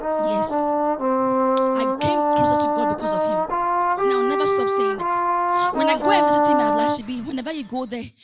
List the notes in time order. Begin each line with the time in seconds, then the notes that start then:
0.00 D#4
0.49 D4
0.98 C4
1.98 D4
2.98 D#4
3.50 F4
3.97 G4
4.98 F4
5.74 D#4
6.00 D4